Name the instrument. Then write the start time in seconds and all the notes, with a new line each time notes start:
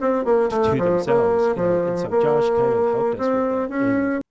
bassoon
0.00 C4
0.24 A#3
0.49 A3
0.77 F3
1.06 A#3
1.55 F3
2.10 A#3
3.17 C4
3.69 C#4